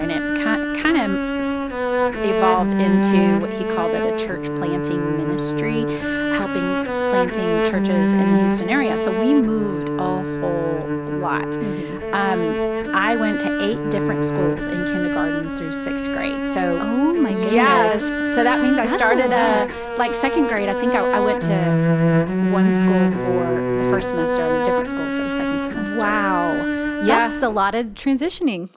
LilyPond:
\new Staff \with { instrumentName = "cello" } { \time 4/4 \tempo 4 = 70 d'4 cis'4 b8 a8 g4 | a4 d2 d'8 cis'8 | b8 a8 g4 a4 d4~ | d2 a4 d'4 |
d4 d'4 cis'2 | a4 d'4 b4 ais4 | b4 e4 fis4 b,4 | b4 cis'4 d'2 | }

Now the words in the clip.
And it kind of evolved into what he called it a church planting ministry, helping planting churches in the Houston area. So we moved a whole lot. Um, I went to eight different schools in kindergarten through sixth grade. So, Oh, my goodness. Yes. So that means I That's a started uh lot. like second grade. I think I, I went to one school for the first semester and a different school for the second semester. wow. Yeah. That's a lot of transitioning.